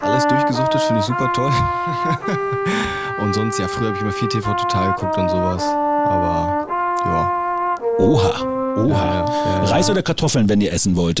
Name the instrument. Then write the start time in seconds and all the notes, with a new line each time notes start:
trombone
0.01 D4
0.54 D#4
1.09 F4
2.22 G4
4.43 F4
5.00 D#4
5.56 D4
6.69 F4
7.79 A#3
8.35 C4
8.88 D4